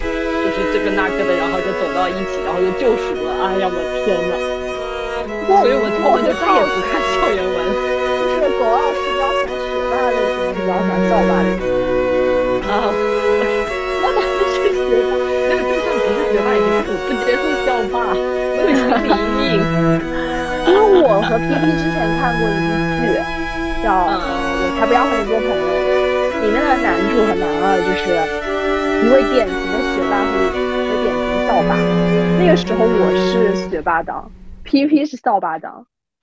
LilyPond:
<<
  \new Staff \with { instrumentName = "violin" } { \time 4/4 \tempo 4 = 57 e''2. dis''4~ | dis''4 e''4 fis''8 e''8 dis''4 | cis''4 dis''4 cis''4 b'4 | e''2 dis''4. e''8 |
fis''4 dis''4 e''4 fis''4 | gis''2. fis''8 e''8 | d''4 e''4 fis''4 e''4 | fis''8 e''8 d''2 cis''4 | }
  \new Staff \with { instrumentName = "violin" } { \time 4/4 b'4 cis''2 b'4~ | b'2 cis''4 b'4 | ais'8 cis''8 b'4 ais'4 fis'4 | b'4 cis''4 b'2 |
cis''4 b'2.~ | b'2. cis''4 | b'4. a'4. g'4 | fis'2 gis'4 ais'4 | }
  \new Staff \with { instrumentName = "viola" } { \time 4/4 gis'2 fis'2~ | fis'4 gis'4 fis'2~ | fis'2~ fis'8 e'8 dis'4 | gis'4 fis'2 gis'4 |
fis'2 e'4. dis'8 | e'2. cis'4 | fis'4 e'4 d'2 | cis'4 b2 fis'4 | }
  \new Staff \with { instrumentName = "cello" } { \time 4/4 e'8 dis'8 cis'8 b16 cis'16 ais4 b4~ | b8 ais8 gis4 ais4 b4 | ais4 b4 fis4 b,4 | gis4 ais4 b4 ais8 gis8 |
ais4 b4 gis8 e8 b4 | e2 e'4 ais4 | b4 cis'4 d'2 | ais4 b4 f4 fis4 | }
>>